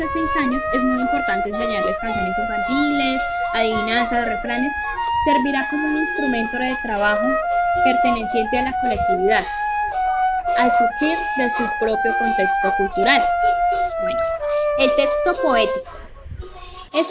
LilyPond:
\new Staff \with { instrumentName = "flute" } { \time 4/4 \tempo 4 = 121 cis''4 dis''4 f''4 dis''4 | f''1~ | f''4 gis''4 ais''4 gis''4~ | gis''2 dis''4 f''4~ |
f''8 fis''8 gis''8 fis''8 f''8 fis''8 gis''4 | fis''4 f''4 gis''2 | g''2 f''2 | e''4 d''2 c''4 | }